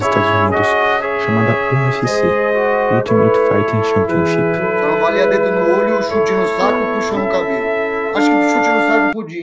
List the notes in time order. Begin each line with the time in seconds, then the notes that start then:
0.00 C#4 E4 G#4 C#5
0.51 F#4 D#5
1.01 G#4 C#5 E5
2.03 G#3 C5 D#5
2.54 F#4
3.05 A3 E4 B4 C#5
3.57 A4
4.07 E3 G#4 B4
4.57 F#3 A4
5.07 G#3 B4
6.08 A3 A4 C#5
6.60 B3
7.13 C#4 E5
8.14 D4 F5